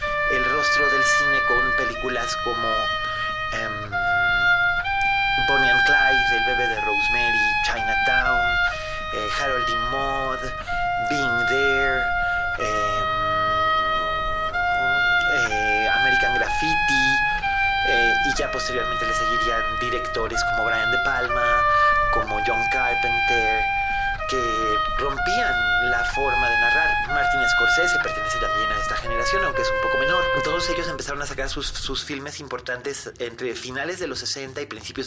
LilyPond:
\new Staff \with { instrumentName = "oboe" } { \time 4/4 \tempo 4 = 62 d''2 dis''2 | f''4 g''2 gis''4 | g''8 f''8 dis''2 f''4~ | f''4 dis''2 f''4 |
g''4 gis''4 g''4 dis''4~ | dis''4 f''4 d''4 g''4~ | g''4 dis''4 f''4 gis''4 | f''4 dis''4 cis''8 c''4. | }